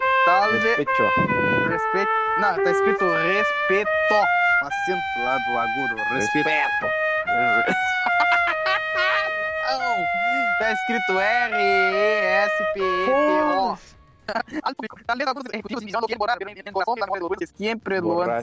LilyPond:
\new Staff \with { instrumentName = "trumpet" } { \time 4/4 \tempo 4 = 141 c''4 d''4 c''4 b'4 | a'2 g'4 d''4~ | d''4 dis''4 f''4 g''4~ | g''2 gis''2 |
dis''4 f''4 fis''4 f''4 | dis''2. f''4~ | f''4 fis''2 f''4 | dis''2 cis''2 | }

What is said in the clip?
Talvez Respeito. respeito. Não, tá escrito respeto, com acento lá do agudo, respeto. Não, tá escrito R E S P E T O. Al público, tal vez algunos ejecutivos iniciaron que elaborar en corazón la mujer de Borracho.